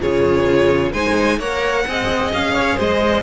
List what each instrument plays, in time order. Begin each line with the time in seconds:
0.00 cello C#3, viola F4, violin G#4 C#5
0.92 cello G#3, viola D#4, violin C5 G#5
1.38 cello A#3, viola A#4, violin C#5 F#5
1.87 cello C4, viola G#4, violin D#5
2.32 cello C#4, violin F5
2.53 violin C#5
2.76 cello G#3, violin C5 D#5